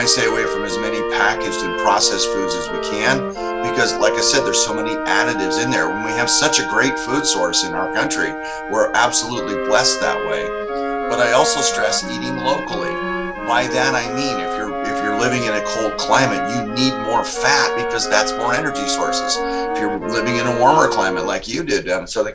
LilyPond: <<
  \new Staff \with { instrumentName = "flute" } { \time 4/4 \tempo 4 = 90 dis''4 d''4 c''4 d''4 | dis''4 f''4 d''4 dis''4 | g''1~ | g''2 dis''2 |
f''2 gis''2~ | gis''4 fis''4 f''4 dis''4 | f''4 gis''4 fis''2 | f''4 fis''4 dis''4 cis''4 | }
  \new Staff \with { instrumentName = "oboe" } { \time 4/4 ais'2 c''4 ais'4~ | ais'4 c''4 ais'2~ | ais'1~ | ais'2 c''2 |
cis''2~ cis''8 c''8 cis''4 | c''8 cis''8 dis''4 cis''4 c''4 | cis''4 dis''4 cis''4 dis''4 | cis''2 c''4 ais'4 | }
  \new Staff \with { instrumentName = "clarinet" } { \time 4/4 g'4 f'2. | g'4 f'2 dis'4~ | dis'1~ | dis'2 g'4 gis'4~ |
gis'4 ais'4 dis'4 f'4 | dis'4 gis'2.~ | gis'2 ais'4 gis'4~ | gis'4 cis'8 dis'8 f'2 | }
  \new Staff \with { instrumentName = "bassoon" } { \time 4/4 dis4 ais4 a4 ais4 | a8 g8 a4 ais4 dis4~ | dis1 | dis'2 c'4 gis4 |
cis'8 c'8 ais8 gis8 fis4 f8 fis8 | gis8 ais8 c'4 cis'4 gis4 | cis'4 c'4 ais4 c'4 | cis'8 c'8 ais4 a4 ais4 | }
>>